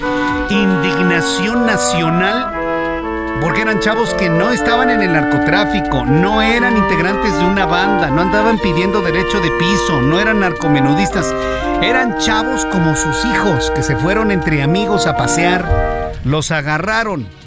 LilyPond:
<<
  \new Staff \with { instrumentName = "flute" } { \time 4/4 \tempo 4 = 119 b'4 cis''2 d''4 | e''2 cis''2 | d''4 f''4 fis''2 | g''4 ais''4 a''4 g''4 |
a''4 ais''2.~ | ais''4 g''4 dis''4 f''4 | g''1~ | g''4 f''2 dis''4 | }
  \new Staff \with { instrumentName = "oboe" } { \time 4/4 fis'1 | e'4 gis'4 a'2~ | a'1 | ais'8 c''8 d''4 dis''8 f''8 ais'4 |
c''4 d''2.~ | d''2 c''4. ais'8~ | ais'1~ | ais'4. f'8 ais'8 gis'8 g'4 | }
  \new Staff \with { instrumentName = "clarinet" } { \time 4/4 d'4 cis'2 b4~ | b4 e'2. | a4 d'2.~ | d'4 g'2~ g'8 f'8 |
dis'4 f'2.~ | f'4 d'4 g'4 f'4 | dis'1~ | dis'2 d'4 ais4 | }
  \new Staff \with { instrumentName = "bassoon" } { \time 4/4 b4 ais2 b4 | gis4 e4 a2 | f8 e8 d4 d'2 | ais8 a8 g4 c'8 d'8 dis'8 d'8 |
c'4 ais2.~ | ais4 b4 c'4 d'4 | dis'2 dis2~ | dis4 ais4 ais,4 dis4 | }
>>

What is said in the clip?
indignación nacional porque eran chavos que no estaban en el narcotráfico, no eran integrantes de una banda, no andaban pidiendo derecho de piso, no eran narcomenudistas, eran chavos como sus hijos que se fueron entre amigos a pasear, los agarraron,